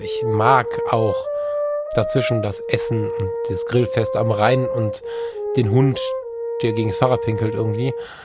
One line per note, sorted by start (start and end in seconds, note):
0.00 0.62 A4
0.62 0.93 A#4
0.93 1.23 C5
1.23 1.85 D5
1.85 2.48 D#5
2.49 3.74 A#4
3.75 5.00 C5
5.01 5.32 A#4
5.32 5.62 G#4
5.62 5.93 G4
5.93 6.22 C5
6.22 8.09 A#4